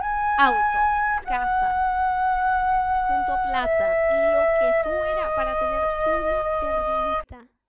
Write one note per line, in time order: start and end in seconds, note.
0.00 1.20 G#5
1.24 3.63 F#5
3.63 4.83 E5
4.83 7.23 D#5